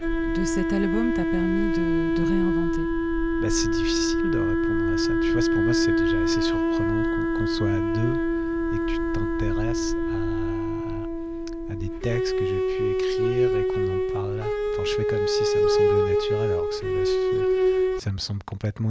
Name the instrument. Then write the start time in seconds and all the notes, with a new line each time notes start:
viola
0.00 E4
12.01 F#4
14.40 G#4
16.82 F#4